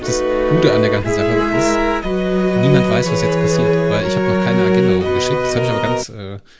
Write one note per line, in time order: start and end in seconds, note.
0.00 1.01 A3
0.00 1.02 D#4
0.00 1.00 F#4
0.06 1.04 B4
1.02 2.02 G#3
1.02 2.03 E4
1.02 1.52 G#4
1.02 2.01 E5
1.52 2.02 A#4
2.01 3.02 F#3
2.01 3.04 F#4
2.01 4.01 B4
2.01 3.01 D#5
3.02 4.03 E3
3.02 4.00 G#4
3.02 5.00 C#5
4.00 5.02 F#3
4.00 6.00 F#4
4.00 5.01 A#4
5.00 6.02 B2
5.00 5.54 B4
5.00 6.00 D#5
5.55 6.03 A#4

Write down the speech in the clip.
Das Gute an der ganzen Sache ist, niemand weiß, was jetzt passiert, weil ich habe noch keine Agenda rumgeschickt. Das habe ich aber ganz äh,